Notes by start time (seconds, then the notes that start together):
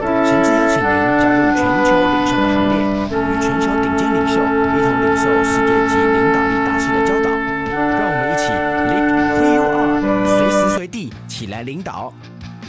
0.00 C#4 E4 A4 E5
0.79 D4 F#5
1.53 B3 B4
2.33 G3 E5
3.08 A3 C#4 A4
7.69 D4 F#5
9.27 D3
10.00 G3 B4 D5